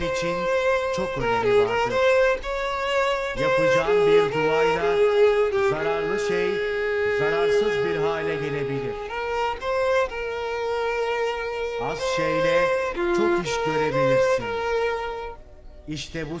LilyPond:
\new Staff \with { instrumentName = "violin" } { \time 4/4 \tempo 4 = 125 c''2~ c''8 ais'8 gis'8 ais'8 | c''4 cis''2 c''4 | gis'4 ais'4 gis'4. g'8 | gis'1~ |
gis'2. ais'4 | c''4 ais'2.~ | ais'4 c''2 f'4 | ais'4 c''4 ais'2 | }